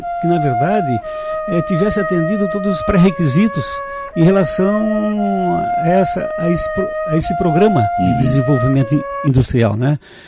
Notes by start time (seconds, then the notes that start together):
0.00 F5
1.01 D#5
3.06 C#5
4.11 D#5
5.15 F5
6.17 D#5
7.22 F5
8.23 D#5
8.78 C#5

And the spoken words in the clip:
que na verdade eh, tivesse atendido todos os pré-requisitos em relação a, essa, a, esse, a esse programa uhum. de desenvolvimento industrial, né?